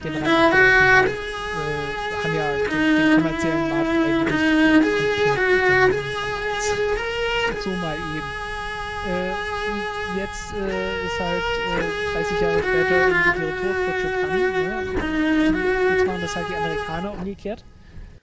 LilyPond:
\new Staff \with { instrumentName = "cello" } { \time 4/4 \tempo 4 = 112 dis'8 e'8 fis'4 gis'2~ | gis'4 dis'4 e'2 | dis'4 gis'4 fis'4 gis'4~ | gis'4 ais'4 gis'2~ |
gis'1 | ais'2 gis'4. fis'8~ | fis'8 f'8 fis'2. | dis'4 fis'4 gis'2 | }